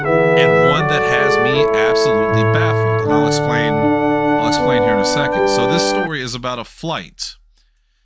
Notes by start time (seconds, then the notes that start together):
0.00 E3 B3 G#4 E5
0.76 F#3 F#4 A4 D5
1.15 G#3
1.52 A3 E4 C#5
2.30 A2
3.03 D3 D4 F#5
3.79 D4
4.58 B3 B4
5.32 G3 G5